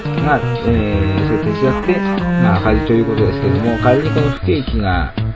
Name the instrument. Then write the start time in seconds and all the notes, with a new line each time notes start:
cello
0.00 A#3
0.75 D#3
1.46 G#3
1.85 G3
2.19 F3
2.57 D#3
2.91 C#3
3.65 D#4
4.02 C#4